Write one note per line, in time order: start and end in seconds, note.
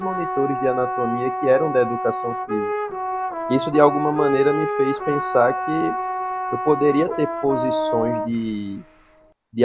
0.00 2.48 F#4
2.48 2.89 G#4
2.90 3.31 F#4
3.31 3.72 E4
3.72 4.14 F#4
4.15 4.98 G#4
4.98 7.07 F#4
7.09 7.47 E4
7.47 8.30 D#4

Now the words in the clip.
monitores de anatomia que eram da educação física. Isso, de alguma maneira, me fez pensar que eu poderia ter posições de, de